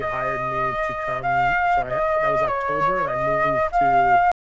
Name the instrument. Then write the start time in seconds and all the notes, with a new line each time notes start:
flute
0.00 D#5
1.22 F5
1.87 D#5
2.47 C#5
3.07 D#5
3.71 F5